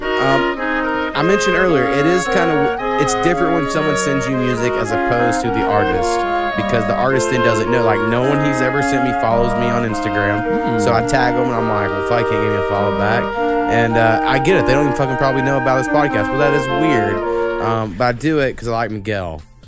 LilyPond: <<
  \new Staff \with { instrumentName = "flute" } { \time 4/4 \tempo 4 = 108 dis''2. f''4 | fis''4 gis''8 fis''8 f''8 dis''4.~ | dis''8. f''4 fis''4 f''4 dis''16~ | dis''8. c''4 cis''4 dis''4 f''16~ |
f''8. dis''4 f''2~ f''16~ | f''8. dis''2.~ dis''16 | f''4 g''4 gis''4 g''4~ | g''2 f''8. dis''16 cis''4 | }
  \new Staff \with { instrumentName = "oboe" } { \time 4/4 ais'4 gis'8 ais'8 c''4 cis''4~ | cis''4 dis''4 cis''4.~ cis''16 c''16~ | c''16 ais'8 gis'4 ais'8 c''8 cis''4~ cis''16~ | cis''8. c''4 ais'4 gis'4~ gis'16~ |
gis'8. ais'4 c''4 ais'4~ ais'16~ | ais'1~ | ais'1~ | ais'4 c''2 ais'4 | }
  \new Staff \with { instrumentName = "clarinet" } { \time 4/4 fis'8 f'8 dis'4 gis'2 | ais'4 gis'4.~ gis'16 ais'4 gis'16~ | gis'16 fis'8 f'8 dis'8 cis'8 dis'8 f'4 ais16~ | ais8. f'2 dis'4 cis'16~ |
cis'8. ais4 dis'2 d'16~ | d'8. g'2.~ g'16 | d'4 dis'4 f'4 dis'4~ | dis'2 f'2 | }
  \new Staff \with { instrumentName = "bassoon" } { \time 4/4 dis'8 cis'8 c'4 gis4 cis'4 | c'8 ais8 c'4 cis'8. fis4 gis16~ | gis8. cis'8 c'8 ais4. gis8 g16~ | g8. a4 ais4 c'4 cis'16~ |
cis'8. g4 gis4 ais4~ ais16~ | ais8. dis2~ dis16 g4 | ais4 dis'4 d'4 dis'4~ | dis'8 d'8 c'8 ais8 a4 ais4 | }
>>